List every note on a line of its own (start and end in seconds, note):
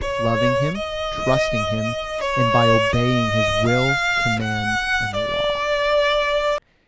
0.01 0.74 C#5
0.74 2.21 D#5
2.21 2.93 C#5
2.93 3.66 D#5
3.66 4.39 F5
4.40 5.13 F#5
5.13 6.58 D5